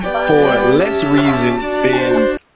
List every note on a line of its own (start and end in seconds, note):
0.00 0.80 B3
0.00 1.58 G4
0.00 0.78 D5
0.00 0.79 G5
0.78 1.59 C#4
0.78 1.57 E5
0.78 2.37 A5
1.58 2.37 D4
1.58 2.37 F#4
1.58 1.96 D5
1.96 2.36 C5